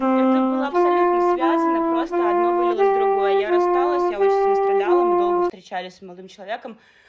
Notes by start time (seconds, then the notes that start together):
0.00 C4
0.71 F4
1.37 E4
2.08 F4
2.75 G4
3.44 F4
4.15 G4
4.83 F4